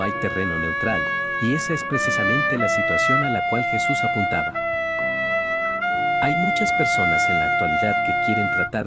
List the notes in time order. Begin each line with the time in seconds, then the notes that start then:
0.00 C#5
1.92 D5
2.58 E5
3.23 F5
4.54 E5
5.80 F5